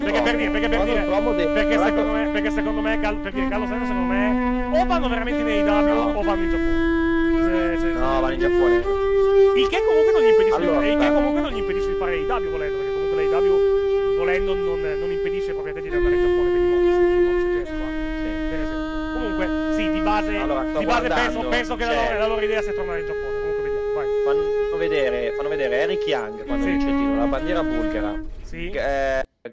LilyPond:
\new Staff \with { instrumentName = "viola" } { \time 4/4 \tempo 4 = 68 d'2.~ d'8. c'16 | b2 d'4 e'4~ | e'4. f'8 g'4 a'4 | d'4 g'2.~ |
g'2 f'2 | dis'1~ | dis'4 gis'2.~ | gis'2 cis'4 dis'4 | }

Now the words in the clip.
Perché per dire, perché per dire, un promo de- perché guardando- secondo me, perché secondo me, Gallo- per dire, Gallo Sanders, secondo me, o vanno veramente in AEW No. o vanno in Giappone. Se- se- se- no vanno in Giappone il che comunque non gli impedisce, Allora, di, comunque non gli impedisce di fare AEW volendo, perché comunque l'AEW volendo non, non impedisce ai propri atleti di andare in Giappone, vedi Moxley, vedi Mox e Jericho anche, Sì. per esempio. Comunque, sì, di base, Allora, di base penso, penso che la c'è- loro, la loro idea sia tornare in Giappone, comunque vediamo, vai. fanno vedere, fanno vedere Eric Young quando Sì. vince il titolo, la bandiera bulgara. Sì. Eh,